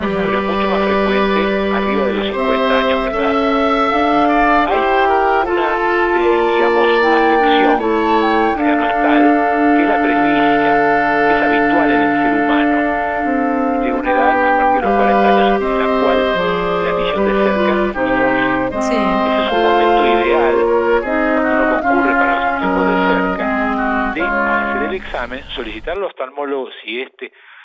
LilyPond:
<<
  \new Staff \with { instrumentName = "flute" } { \time 4/4 \tempo 4 = 77 d''2. e''4~ | e''4 f''4 g''4 a''4~ | a''4 g''4 a''8 g''8 f''4~ | f''1~ |
f''2 g''4 f''4 | dis''4 d''2 c''4 | dis''4 f''4 cis''4 dis''4 | f''4 dis''2 cis''4 | }
  \new Staff \with { instrumentName = "oboe" } { \time 4/4 b'2. c''4 | e''4. d''8 c''8 ais'8 a'4 | d''2 cis''4 a'4~ | a'1~ |
a'2 g'4 b'4 | c''2 b'4 g'4 | c''2~ c''8 ais'8 gis'8 fis'8 | f'4 ais'4 gis'8 fis'8 f'4 | }
  \new Staff \with { instrumentName = "clarinet" } { \time 4/4 g'1 | a'2 g'4 f'4~ | f'4 e'8 d'8 e'4 d'4~ | d'1~ |
d'2. g'4~ | g'4 gis'4 g'8 f'8 dis'4 | c'4 f'2 dis'4 | cis'2 c'4 gis4 | }
  \new Staff \with { instrumentName = "bassoon" } { \time 4/4 g2. c'4 | cis'4 d'4 e'4 f'4 | ais2 a4 d'4~ | d'4 d2. |
d'4 c'4 b4 g4 | c'4 f4 g4 c4 | gis4 a4 ais4 c'4 | cis'4 fis4 gis4 cis4 | }
>>